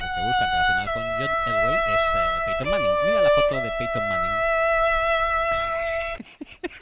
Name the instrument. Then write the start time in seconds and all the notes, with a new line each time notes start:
violin
0.00 F#5
0.85 E5
2.64 D5
3.53 E5